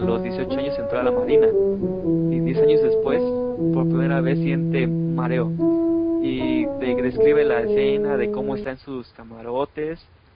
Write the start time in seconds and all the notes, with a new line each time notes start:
0.00 F#3
0.49 C#4
1.01 B3
1.29 A3
1.51 G3
1.81 F#3
2.03 E3
2.54 A3
3.06 B3
3.57 E3
5.58 E4
6.39 D#4
6.60 C#4
6.85 B3
7.16 A3
7.63 G#3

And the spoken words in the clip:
los 18 años entró a la marina. Y 10 años después por primera vez siente mareo. Y te describe la escena de cómo está en sus camarotes